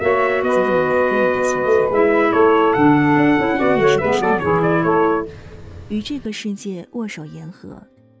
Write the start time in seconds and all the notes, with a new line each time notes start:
0.00 A#3 F#4 C#5 E5
0.42 B3 B4 D#5
1.65 A3
1.90 G#3 E4 E5
2.30 A3 A4 C#5
2.73 D3 D4 F#5
3.16 D4
3.38 C#4 E4
3.57 B3 F#4 D5
3.78 A3 C#5
3.98 G#3 B3 B4 E5
4.19 F#3 A4 D5
4.39 E3 E4 G#4 C#5
4.62 D5
4.83 A3 A4 C#5